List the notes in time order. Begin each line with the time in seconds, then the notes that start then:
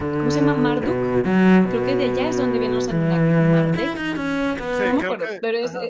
0.00 D3
0.85 B2
1.24 F#3
1.64 B2
2.91 E3
3.75 E4
3.96 D#4
4.16 C#4
4.58 B3